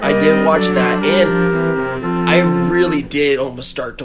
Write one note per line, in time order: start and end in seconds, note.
0.00 0.51 G3
0.00 0.25 A#3
0.00 0.52 A#4
0.00 0.50 D#5
0.25 0.50 C4
0.51 1.01 F#3
0.51 1.50 D4
0.51 1.02 A4
0.51 0.75 D5
0.75 1.00 C5
1.01 1.26 G3
1.01 2.00 G4
1.01 2.01 A#4
1.27 1.52 F3
1.50 1.77 E3
1.50 3.01 C4
1.77 2.01 C3
2.00 3.02 F3
2.00 3.01 F4
2.00 3.02 A4